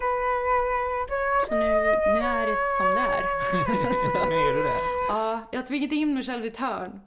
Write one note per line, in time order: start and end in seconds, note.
0.00 1.07 B4
1.09 1.45 C#5
1.47 2.21 D#5
2.21 3.65 C#5
3.65 5.12 B4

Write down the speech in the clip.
Så nu, nu är det som det är. nu är du där. ja, jag har tvingat in mig själv i ett hörn.